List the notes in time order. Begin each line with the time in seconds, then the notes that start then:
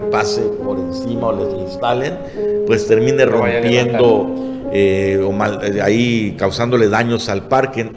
0.00 G#3
0.59 C4
1.14 C#4
2.35 G#3
2.86 A3
3.45 A#3
4.04 C4
4.63 C#4
5.75 C#3